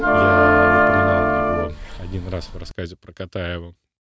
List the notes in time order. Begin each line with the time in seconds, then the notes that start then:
0.00 D3 A3 F4 D5